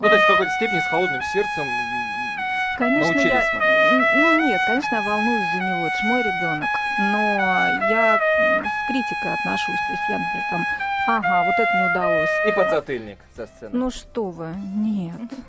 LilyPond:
\new Staff \with { instrumentName = "trumpet" } { \time 4/4 \tempo 4 = 150 dis''4 fis''2 gis''4~ | gis''2 fis''4 e''4~ | e''4 dis''4 e''4 fis''4 | gis''2 fis''2~ |
fis''8 gis''2 fis''4 e''8~ | e''8 dis''4 gis''2~ gis''8~ | gis''2. g''4 | f''2 dis''2 | }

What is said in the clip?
Ну, то есть в какой-то степени с холодным сердцем Конечно, я, смотреть. ну нет, конечно, я волнуюсь за него, это же мой ребенок, но я с критикой отношусь, то есть я, например, там, ага, вот это не удалось. И подзатыльник со сцены. Ну что вы, нет.